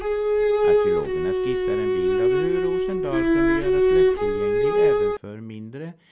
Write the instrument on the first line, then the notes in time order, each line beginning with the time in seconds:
viola
0.00 G#4
1.05 F#4
3.11 E4
3.62 F#4
4.16 G#4